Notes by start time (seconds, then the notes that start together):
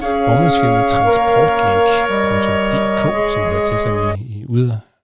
0.00 C#4 G#4 C#5 F5
1.03 A#3 A#4
2.08 G3 D#5
3.11 G#3 G#4